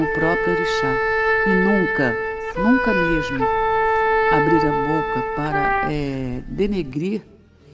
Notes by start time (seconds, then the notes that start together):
0.00 A4
2.55 B4
3.39 A4
5.50 G4